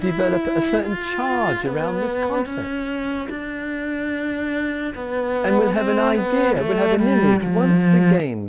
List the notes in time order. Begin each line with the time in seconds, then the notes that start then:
0.00 E4
0.83 F4
1.65 B3
2.45 C#4
3.29 D4
4.94 B3
5.76 C4
6.15 B3
6.59 A3
6.99 G3
7.41 F3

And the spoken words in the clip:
develop a certain charge around this concept. And we'll have an idea, we'll have an image. Once again,